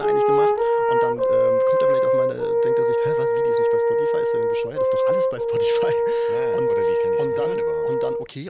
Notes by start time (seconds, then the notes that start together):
0.00 G#4
0.56 A#4
1.18 C5
2.38 A#4
4.74 C5
5.36 A#4